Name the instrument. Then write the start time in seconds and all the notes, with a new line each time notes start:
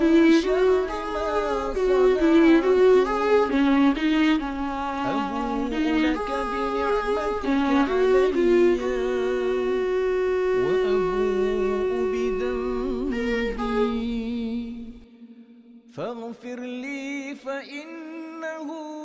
viola
0.00 E4
0.42 F#4
0.88 G#4
1.75 F#4
2.19 E4
2.62 F#4
3.05 G#4
3.49 C#4
3.96 D#4
4.39 C#4
5.71 D#4
6.15 G#4
7.44 C#4
7.87 F#4
8.35 F4
8.79 F#4
13.12 A#4
13.57 G#4